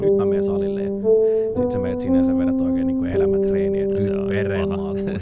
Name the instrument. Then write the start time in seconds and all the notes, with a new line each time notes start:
tuba
0.00 G3
1.03 A3
1.55 B3
2.06 C4
3.12 G3